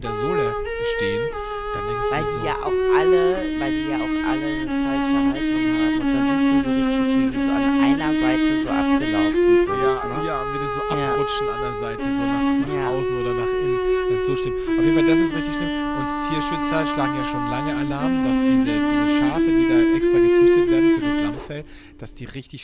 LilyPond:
\new Staff \with { instrumentName = "viola" } { \time 4/4 \tempo 4 = 90 gis'4 ais'4 gis'2 | fis'4 dis'2 cis'4 | dis'4 cis'4 c'4 cis'4 | dis'4 cis'8 dis'8 f'8 g'8 gis'4~ |
gis'2 cis'4 fis'4~ | fis'2 e'4 d'4~ | d'2. c'4 | d'4 e'4 f'4 e'8 d'8 | }